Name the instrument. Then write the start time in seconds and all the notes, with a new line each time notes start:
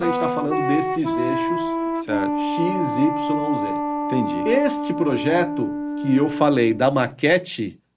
saxophone
0.00 B3
0.47 F#4
1.01 E4
2.03 D4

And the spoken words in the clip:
a gente está falando destes eixos certo. X, Y, Z. Entendi. Este projeto que eu falei da maquete